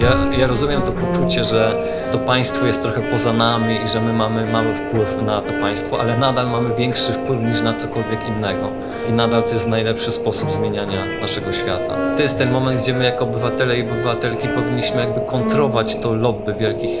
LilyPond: \new Staff \with { instrumentName = "double bass" } { \time 4/4 \tempo 4 = 121 cis'4 gis8 fis8 f4 ais4 | c'4 cis'4 d'4 dis'4~ | dis'4 d'4 c'4 d'4 | dis'4 ais4 c'4 d'4 |
dis'4 c'4 ais2~ | ais4 dis4 e'4 f'4 | cis'4 d'8 c'8 b4 c'4 | f'4 d'4 gis4 a4 | }